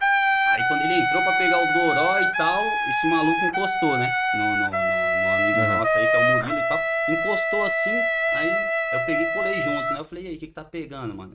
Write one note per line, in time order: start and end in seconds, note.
0.00 0.58 G5
0.58 2.33 F#5
2.33 3.51 G#5
3.53 4.71 F#5
4.72 5.83 E5
5.83 6.42 D#5
6.48 9.99 E5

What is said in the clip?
Aí quando ele entrou pra pegar os goró e tal, esse maluco encostou, né? No, no, no, no amigo Uhum. nosso aí, que é o Murilo e tal. Encostou assim, aí eu peguei e colei junto, né? Eu falei, e aí, o que que tá pegando, mano?